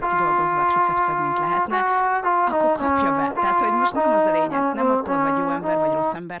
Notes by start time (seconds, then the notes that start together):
0.01 F4
1.70 F#4
2.23 F4
2.51 D#4
2.79 C#4
3.35 F4
3.95 D#4
4.50 C#4
4.76 C4
5.07 C#4
5.62 D#4